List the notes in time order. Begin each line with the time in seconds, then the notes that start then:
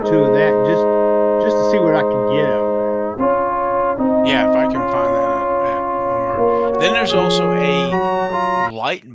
0.00 G#3 D#4 C5 G#5
3.18 C#4 F4 C#5
3.97 C4 D#4 D#5
4.74 C#4 F4 C#5
6.36 A#3
6.72 F#4
7.09 F3 G#4
7.90 F#3 F#4 A#5
8.32 F4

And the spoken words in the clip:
two of that just just to see what I can get out of that. Yeah, if I can find that at, at Walmart. Then there's also a light